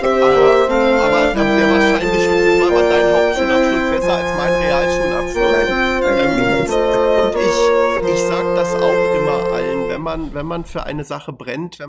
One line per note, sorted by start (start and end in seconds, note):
0.00 0.33 C4
0.00 0.67 G4
0.00 1.33 C5
0.00 0.69 E5
0.33 0.67 A#3
0.67 1.32 A3
0.67 1.00 C4
0.67 1.36 F5
1.03 1.34 D4
1.32 1.99 G3
1.32 2.00 E4
1.32 2.01 A#4
1.32 2.00 G5
2.00 2.66 F3
2.00 3.34 F4
2.00 2.68 A4
2.00 2.67 A5
2.67 3.35 A#3
2.67 3.35 D5
2.67 4.00 G5
3.35 4.01 C4
3.35 4.02 E4
3.35 5.35 C5
4.01 5.33 F3
4.01 10.02 F4
4.01 5.34 G#5
5.33 5.67 A#3
5.33 5.66 C#5
5.33 6.01 G5
5.66 6.02 C4
5.66 6.32 C5
6.01 6.66 C#4
6.01 6.68 F5
6.36 6.68 A#4
6.66 7.32 A3
6.66 7.34 C5
6.66 7.35 D#5
7.32 7.99 A#3
7.32 8.67 A#4
7.32 8.02 C#5
8.00 10.00 F3
8.00 10.02 C5
8.67 10.01 A4